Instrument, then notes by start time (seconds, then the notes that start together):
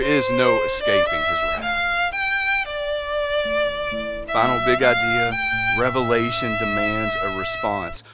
violin
0.00 C5
0.80 D5
1.06 E5
1.62 F5
2.12 G5
2.65 D5
4.28 E5
4.80 F5
5.31 G5
5.82 E5